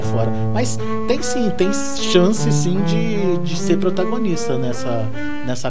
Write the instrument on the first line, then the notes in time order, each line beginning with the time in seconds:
double bass
0.00 A2
0.79 A3
1.19 B3
1.60 C#4
1.98 A3
2.37 D3
2.77 E3
3.16 F3
3.57 G3
3.95 A3
4.32 A#3
4.73 C4
5.13 D4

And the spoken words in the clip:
fora. Mas tem sim, tem chance sim de, de ser protagonista nessa nessa